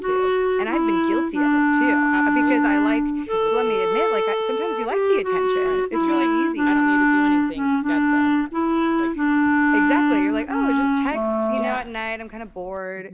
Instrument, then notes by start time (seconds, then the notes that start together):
clarinet
0.00 F#4
0.67 E4
1.31 D4
3.26 A4
4.89 G4
5.22 F#4
5.90 E4
6.55 D4
7.53 C#4
7.82 D4
8.51 E4
9.15 D4
10.47 C#4
11.11 A3